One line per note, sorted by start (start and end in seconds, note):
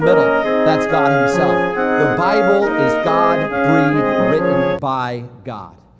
0.00 0.43 A#3
0.00 0.44 C#4
0.00 0.44 A#4
0.00 0.90 D#5
0.43 0.86 C4
0.43 0.86 D#4
0.43 2.61 G#4
0.86 1.73 C#4
0.86 1.30 C#4
0.86 1.33 F5
1.32 1.74 F3
1.32 1.75 G#5
1.74 2.17 C4
1.74 2.17 D#4
1.74 2.18 F#5
2.17 2.61 C#4
2.17 2.62 C#4
2.17 2.62 F5
2.61 3.05 A#3
2.61 3.05 D#4
2.61 3.04 A#4
2.61 3.49 D#5
3.04 3.49 G#3
3.04 3.48 C4
3.04 4.78 G#4
3.49 3.92 C#4
3.49 3.93 C#4
3.49 3.92 F5
3.92 4.13 G#3
3.92 4.34 C4
3.92 4.36 D#5
4.18 4.36 F#3
4.34 4.79 F3
4.34 4.78 C#4
4.34 4.79 C#5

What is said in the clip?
middle. That's God Himself. The Bible is God breathed, written by God.